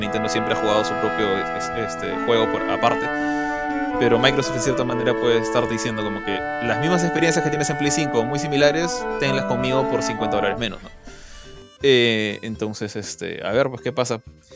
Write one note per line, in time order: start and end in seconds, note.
0.00 2.09 E3
0.00 2.06 B3
0.00 2.09 G#4
0.00 3.00 E5
2.06 2.31 A3
2.06 2.29 C#4
2.06 3.89 A4
2.31 2.54 B3
2.31 2.55 D4
2.55 2.76 C#4
2.55 2.78 E4
2.76 2.99 A3
2.76 3.00 C#4
3.00 3.47 D3
3.00 4.39 D4
3.00 4.39 F#5
3.47 3.68 D4
3.68 3.90 C#4
3.89 4.13 B3
3.89 4.81 B4
4.16 4.39 A3
4.40 4.86 G#3
4.40 6.24 E4
4.40 4.62 E5
4.62 4.85 D5
4.85 6.24 A3
4.85 8.77 A4
4.85 6.20 C#5
6.20 7.83 D3
6.20 9.68 D4
6.20 9.20 F#5
7.83 8.53 D4
8.54 8.77 C#4
8.79 8.98 B3
8.79 9.68 B4
8.98 9.21 A3
9.24 9.70 G3
9.24 10.12 E5
9.68 10.15 A3
9.68 10.14 C#4
9.68 10.60 A4
10.12 10.61 D3
10.12 10.62 A3
10.12 10.58 F#5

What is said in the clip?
Nintendo siempre ha jugado su propio este, juego por aparte pero Microsoft en cierta manera puede estar diciendo como que las mismas experiencias que tienes en Play 5 muy similares, tenlas conmigo por 50 dólares menos, ¿no? Eh, entonces, este, a ver, pues qué pasa.